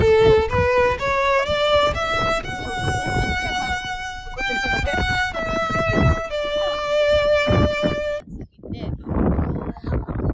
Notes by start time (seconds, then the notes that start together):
0.00 A4
0.49 B4
0.99 C#5
1.45 D5
1.94 E5
2.43 F#5
4.37 G5
4.85 F#5
5.33 E5
6.29 D5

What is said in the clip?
その話はね、やってる皆さんには全く届いてここで見てる人たちがあの、真剣すぎて、この、